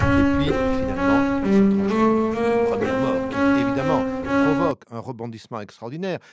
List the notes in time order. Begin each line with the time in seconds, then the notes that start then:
0.00 C#4
0.49 C4
0.96 C#4
1.42 G3
1.89 A3
2.34 A#3
2.84 C4
3.32 C#4
3.77 C4
4.25 C#4